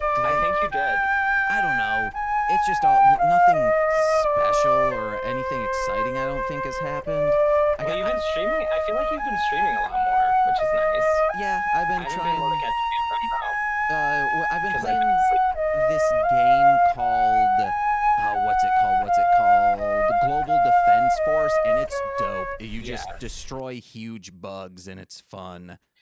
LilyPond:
\new Staff \with { instrumentName = "flute" } { \time 4/4 \tempo 4 = 85 d''4 g''2 gis''4 | g''8 f''8 dis''4 d''4 c''4~ | c''2 d''4 dis''4~ | dis''4 gis''4 fis''4 dis''4 |
gis''4 ais''2 gis''4~ | gis''4 fis''4 dis''4 f''4 | fis''4 gis''4 fis''4 f''4 | dis''8 f''16 fis''16 f''4 dis''4 cis''4 | }